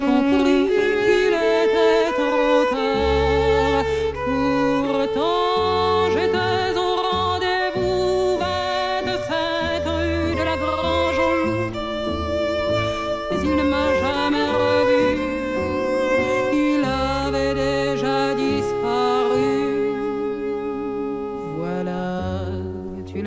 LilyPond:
\new Staff \with { instrumentName = "violin" } { \time 4/4 \tempo 4 = 87 cis'4 gis'4 a'4 b'4 | a'2 b'4 a'4~ | a'2. d''4~ | d''2. c''4~ |
c''4 d''2~ d''8 c''8~ | c''8 b'16 a'16 b'4 c''2~ | c''4 gis'2.~ | gis'1 | }